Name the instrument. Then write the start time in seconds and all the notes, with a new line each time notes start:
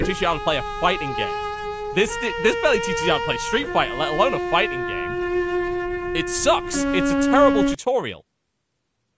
cello
0.02 G#4
2.08 A#4
3.64 F4
6.72 C#4